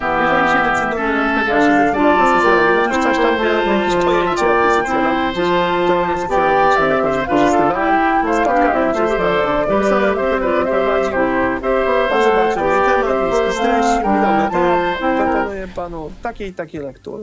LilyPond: <<
  \new Staff \with { instrumentName = "flute" } { \time 4/4 \tempo 4 = 124 e''2. f''4 | a''4 g''2 a''4~ | a''4 g''2 a''4~ | a''4 g''4 e''4 f''4 |
g''4 f''4 e''4 d''4~ | d''4 e''8 d''8 e''4 c''4 | e''4 fis''4 g''4 e''4 | f''4 g''4 a''4 g''4 | }
  \new Staff \with { instrumentName = "oboe" } { \time 4/4 g'2 a'2 | d''2 c''2~ | c''8 d''16 e''16 d''4 c''2~ | c''4 d''4. c''8 b'8 a'8 |
g'4 c''8 g'4 c''4. | b'4 c''8 b'8 c''4 g'4 | c''2 d''4 c''4~ | c''4 ais'4 c''4. ais'8 | }
  \new Staff \with { instrumentName = "clarinet" } { \time 4/4 b2 cis'4 d'4 | f'2 e'4 f'4~ | f'2 e'4 f'4~ | f'4 g'2 f'4 |
e'4. d'8 e'8 f'16 g'16 a'4 | g'4. f'8 g'4 e'4 | g'4 a'4 g'2 | c'4 d'8 e'8 f'4 e'4 | }
  \new Staff \with { instrumentName = "bassoon" } { \time 4/4 e2 a4 d4 | d'8 c'8 ais4 c'8 ais8 a8 g8 | f4 ais4 c'4 f4~ | f4 b4 c'4 d'4 |
e'4 a8 b8 c'8 a8 f8 d8 | g4 c'2 c4 | c'8 b8 a4 b4 c'8 ais8 | a4 g4 f4 c'4 | }
>>